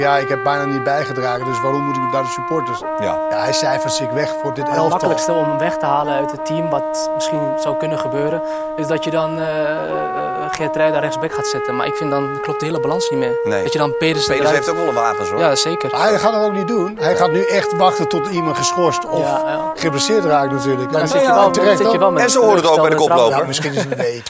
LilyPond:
\new Staff \with { instrumentName = "trombone" } { \time 4/4 \tempo 4 = 85 g'2 f'2 | dis'2~ dis'8 d'8 dis'4~ | dis'8 d'8 dis'2.~ | dis'2 fis'4 dis'4 |
gis'2 ais'2 | gis'1 | ais'4 gis'4 f'4 dis'4 | cis'2 c'2 | }